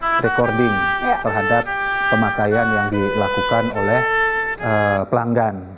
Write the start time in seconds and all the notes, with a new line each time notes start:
0.01 E4
0.23 F#4
0.42 G4
1.25 A4
1.65 G4
2.50 F#4
2.92 B4
3.74 A4
4.58 G#4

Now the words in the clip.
recording ya. terhadap pemakaian yang dilakukan oleh uh, pelanggan